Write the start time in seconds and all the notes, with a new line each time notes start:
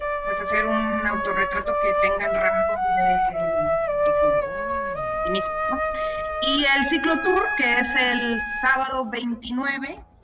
0.00 D5
1.08 C#5
1.64 D5
2.22 E5
2.75 F#5
3.32 E5
3.87 D5
4.41 C#5
4.94 D#5
6.58 G#5